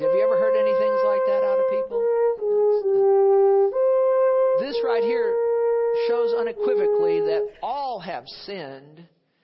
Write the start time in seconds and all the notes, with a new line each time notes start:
0.00 C5
1.90 A#4
2.38 G#4
2.81 G4
3.72 C5
4.70 A#4
6.56 G#4